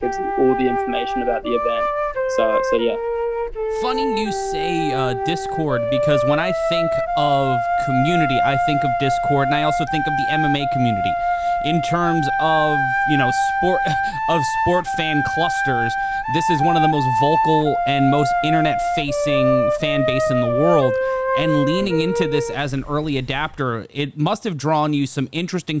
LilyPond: \new Staff \with { instrumentName = "flute" } { \time 4/4 \tempo 4 = 85 g'2 d''4 c''4 | ais'4 a'4 g'2 | d''4 e''4 f''2~ | f''2 g''4 f''4~ |
f''4 g''2. | a''4 g''2 a''8 g''8 | a''4 f''2 d''4 | dis''4 d''8 c''4. ais'4 | }